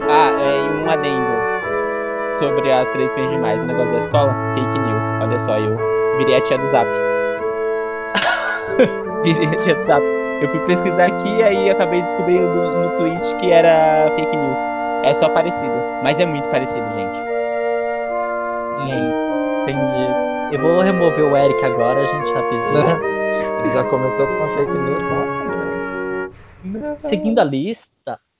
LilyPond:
<<
  \new Staff \with { instrumentName = "trumpet" } { \time 4/4 \tempo 4 = 73 a'8 b'8 d''2 cis''4 | b'4 a'2 cis''4 | b'4 cis''2 d''4 | e''4 f''2.~ |
f''1~ | f''2. g''4~ | g''4 dis''4 f''8 dis''8 cis''4 | dis''8 cis''8 c''4 cis''4 ais'4 | }
  \new Staff \with { instrumentName = "horn" } { \time 4/4 e'4 a'4 b'4. a'8~ | a'8 gis'8 e'2 a'4 | b'4 a'2.~ | a'2 ais'4 c''4 |
ais'1~ | ais'4 d''2 ais'8 c''8 | d''4 c''2 ais'4~ | ais'4 gis'2~ gis'8 fis'8 | }
  \new Staff \with { instrumentName = "trombone" } { \time 4/4 cis'4 fis'4 e'2~ | e'8 d'8 cis'2 e'4~ | e'2. a4 | c'2 d'4 c'4 |
d'1~ | d'4 ais'4 f'4 dis'4 | d'4 g'4 f'2 | dis'2 cis'2 | }
  \new Staff \with { instrumentName = "tuba" } { \time 4/4 a8 gis8 fis4 gis4 a4 | e4 a,2 a4 | gis4 a4. g8 fis4 | a4 f4 ais4 a4 |
ais1~ | ais2. dis'8 d'8 | c'8 b8 c'8 ais8 a4 ais8 gis8 | g4 gis8 fis8 f8 cis8 fis4 | }
>>